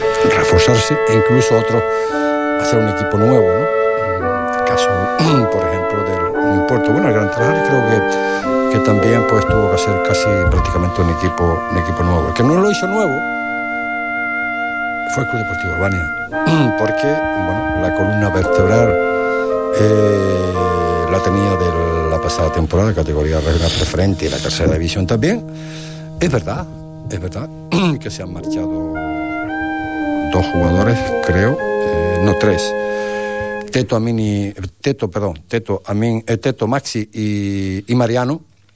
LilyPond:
<<
  \new Staff \with { instrumentName = "trumpet" } { \time 4/4 \tempo 4 = 57 e''2 fis''4 e''4 | d''4 e''4 fis''4 g''4 | e''4 f''4 d''2 | f''2.~ f''8 g''8~ |
g''4. f''4 dis''4 d''8~ | d''4. g''2~ g''8~ | g''2.~ g''8 f''8 | g''2 gis''2 | }
  \new Staff \with { instrumentName = "horn" } { \time 4/4 cis''2 d''4 cis''4 | b'4 a'2 ais'4 | g'4 c''4 ais'2~ | ais'1~ |
ais'4. c''2 ais'8~ | ais'1~ | ais'1~ | ais'4 c''2. | }
  \new Staff \with { instrumentName = "trombone" } { \time 4/4 a'1 | fis'4 e'4 d'2 | c'2 f'2 | d'2.~ d'8 dis'8~ |
dis'4. c'2 f'8~ | f'4. dis'2~ dis'8~ | dis'1~ | dis'1 | }
  \new Staff \with { instrumentName = "tuba" } { \time 4/4 a2 d'4 a4 | b4 cis'4 d'4 g4 | c'8 ais8 a4 ais2~ | ais2.~ ais8 dis'8~ |
dis'4. a2 ais8~ | ais4. dis2~ dis8~ | dis2. dis'4~ | dis'8 d'8 c'8 ais8 gis2 | }
>>